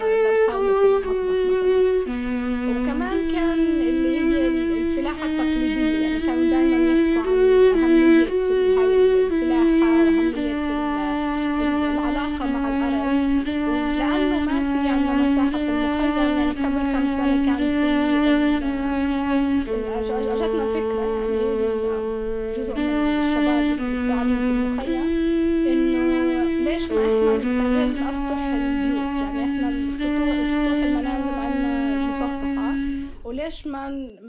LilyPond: \new Staff \with { instrumentName = "viola" } { \time 4/4 \tempo 4 = 58 a'8 g'8 fis'4 b4 e'4~ | e'4 dis'4 e'4 fis'8 e'8 | fis'4 e'4 d'2 | cis'4 d'4 cis'4 d'4 |
cis'4 d'4 cis'4 a4~ | a2 d'4 b4 | e'2 a8 b8 cis'4~ | cis'4 d'4 cis'2 | }